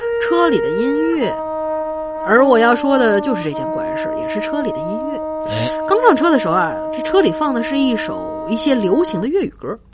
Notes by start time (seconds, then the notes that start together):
0.00 A#4
1.19 D#4
2.33 D4
3.49 D#4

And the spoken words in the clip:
车里的音乐，而我要说的就是这件怪事也是车里的音乐。哎，刚上车的时候啊，这车里放的是一首一些流行的粤语歌，